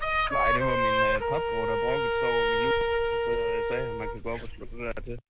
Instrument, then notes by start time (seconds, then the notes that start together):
oboe
0.00 D#5
0.30 C#5
0.59 C5
1.20 A#4